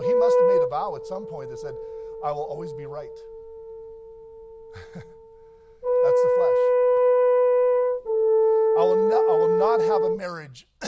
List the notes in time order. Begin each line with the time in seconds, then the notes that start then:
0.00 B4
0.71 A4
5.82 B4
8.05 A4